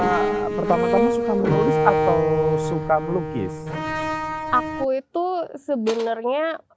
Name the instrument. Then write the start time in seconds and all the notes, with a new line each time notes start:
double bass
0.00 G#3
0.71 A#3
1.48 D#3
3.73 D#4